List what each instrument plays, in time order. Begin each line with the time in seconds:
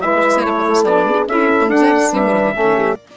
0.00 bassoon G#3, saxophone E4, horn B4, trumpet E5
0.41 bassoon A3, horn A4, trumpet C#5
0.83 bassoon B3, saxophone D4, trumpet D5
1.07 horn G#4
1.27 bassoon C#4, saxophone E4, horn A4, trumpet E5
1.67 bassoon D4, saxophone D4, trumpet F#5
2.11 bassoon G3, horn B4, trumpet E5
2.53 bassoon A3, saxophone C#4, horn A4
2.75 horn G4